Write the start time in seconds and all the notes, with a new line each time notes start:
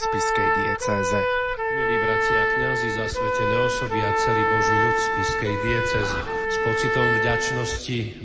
0.00 A4
0.80 B4
1.57 A4
3.14 B4
3.89 A4
5.45 B4
6.26 A4